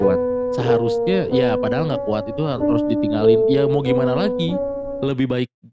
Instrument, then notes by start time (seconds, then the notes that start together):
tuba
0.00 B3
0.65 A#3
1.30 B3
1.88 C#4
2.59 D4
3.19 A3
3.84 B3
4.48 C#4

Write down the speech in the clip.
kuat. Seharusnya ya padahal nggak kuat itu har- harus ditinggalin. Ya mau gimana lagi? Lebih baik